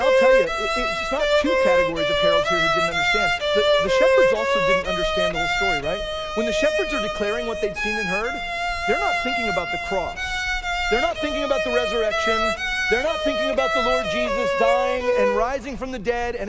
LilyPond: \new Staff \with { instrumentName = "violin" } { \time 4/4 \tempo 4 = 124 c''4 e''4. d''8 c''4 | d''4 e''4 f''4 d''4 | c''4 cis''4 dis''4 f''4 | dis''1 |
gis''4 f''2.~ | f''4 fis''4 f''4 dis''4~ | dis''4 e''4 fis''4 dis''4 | e''4 dis''8 cis''4. b'4 | }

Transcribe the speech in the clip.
I'll tell you, it's not two categories of heralds here who didn't understand. The, the shepherds also didn't understand the whole story, right? When the shepherds are declaring what they'd seen and heard, they're not thinking about the cross. They're not thinking about the resurrection. They're not thinking about the Lord Jesus dying and rising from the dead and